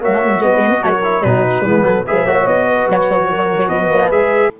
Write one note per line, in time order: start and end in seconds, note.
0.00 0.41 A#3
0.00 1.02 F#4
0.00 0.41 C#5
0.00 0.42 E5
0.41 0.82 B3
0.41 0.82 B4
0.41 0.82 D#5
0.82 1.23 F#3
0.82 1.24 A#4
0.82 1.23 C#5
1.02 1.23 E4
1.23 1.63 B2
1.23 1.65 D#4
1.23 1.64 F#4
1.23 2.05 B4
1.63 1.83 E3
1.63 2.05 B3
1.63 1.85 G#4
1.83 2.03 F#3
1.83 2.05 A4
2.06 2.25 G#3
2.06 2.26 G#4
2.06 2.27 B4
2.06 2.47 E5
2.25 2.45 A#3
2.25 4.10 F#4
2.25 2.67 C#5
2.45 2.86 B3
2.45 2.88 D#5
2.67 3.28 B4
2.86 3.67 F#3
2.86 3.68 C#5
3.29 3.69 A#4
3.68 3.89 B3
3.68 4.50 B4
3.68 4.09 D#5
3.89 4.09 A#3
4.10 4.50 G#3
4.10 4.50 G#4
4.10 4.50 E5